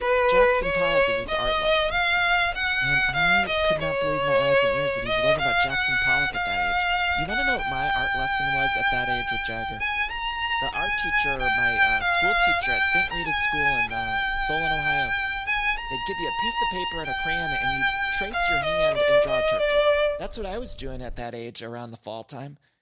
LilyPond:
\new Staff \with { instrumentName = "violin" } { \time 4/4 \tempo 4 = 95 b'4 cis''4 dis''4 f''4 | fis''4 f''8 dis''8 cis''2 | dis''8 f''8 fis''4 f''4. fis''8 | g''2.~ g''8 gis''8 |
ais''4 gis''4 g''4 f''4 | g''8. ais''16 gis''4 g''2~ | g''8 gis''8 ais''2 g''4~ | g''4 f''8 dis''8 d''8 dis''8 d''4 | }